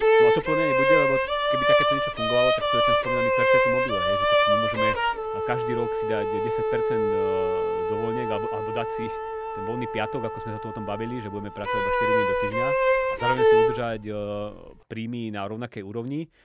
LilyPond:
\new Staff \with { instrumentName = "violin" } { \time 4/4 \tempo 4 = 139 a'4 c''2 d''4~ | d''4 dis''4 d''4 c''4~ | c''4 d''2 c''8 ais'8 | a'1~ |
a'1~ | a'1~ | a'2. b'4~ | b'4 c''4. ais'8 a'4 | }